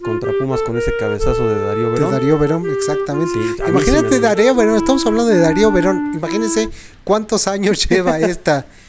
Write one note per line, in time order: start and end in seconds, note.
0.00 0.21 F4
0.21 0.45 G4
0.49 0.70 A4
0.70 1.17 A#4
1.17 2.60 A4
2.60 3.08 G4
3.09 3.57 F4
3.57 4.29 G4
4.32 4.54 A4
4.54 5.25 E4
5.25 6.21 D4
6.21 6.69 E4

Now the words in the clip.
contra Pumas con ese cabezazo de Darío Verón. De Darío Verón, exactamente. Sí, sí Imagínate. Darío Verón, estamos hablando de Darío Verón. Imagínense cuántos años lleva esta,